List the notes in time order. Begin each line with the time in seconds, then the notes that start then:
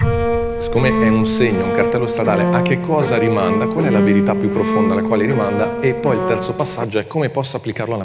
0.01 A#3
0.77 A3
1.51 A#3
2.25 F3
3.05 A#3
3.40 A3
3.81 G3
4.55 A3
5.32 A#3
6.06 F#3